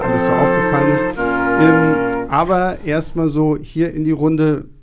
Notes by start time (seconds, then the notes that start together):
0.00 F3 C4 A4 C5
0.56 D#4
1.15 A#2 C#4 F4 A#4